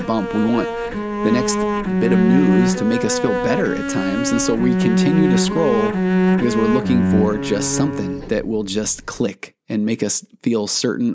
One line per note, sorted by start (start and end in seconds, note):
0.00 0.91 A#3
0.93 1.84 G#3
1.85 2.74 F#3
2.74 3.65 B3
3.66 4.57 C#4
4.57 5.48 F#3
5.48 5.93 G#3
5.93 6.38 F#3
6.40 6.83 G#3
6.83 7.29 F#2
7.29 8.20 C#3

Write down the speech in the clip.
bump. We want the next bit of news to make us feel better at times. And so we continue to scroll because we're looking for just something that will just click and make us feel certain